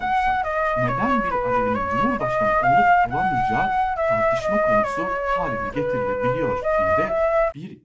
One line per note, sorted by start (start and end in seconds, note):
0.00 0.43 F#5
0.43 0.87 D#5
0.88 1.30 C#5
1.30 1.74 B4
1.74 2.18 C#5
2.19 2.62 D#5
2.62 3.06 F5
3.09 3.96 F#5
3.96 4.40 E5
4.41 4.83 D#5
4.83 5.72 C#5
5.74 6.62 B4
6.62 7.06 D#5
7.07 7.51 E5